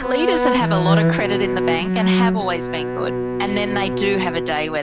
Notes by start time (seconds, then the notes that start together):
0.01 B3
0.60 E3
1.17 B2
1.79 F#3
2.38 B2